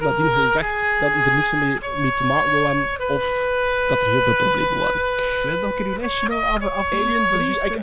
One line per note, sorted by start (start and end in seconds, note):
0.00 0.60 A#4
0.61 1.81 G#4
1.82 2.99 C#5
2.99 5.99 B4
6.02 6.29 C#5
6.29 6.59 D#5
6.60 7.78 C#5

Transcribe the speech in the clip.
nadien gezegd dat er niks meer mee te maken wou hebben. Of dat er heel veel problemen waren. Wil je nog een keer uw lijstje nou af? Alien 3, Just, ik, eh,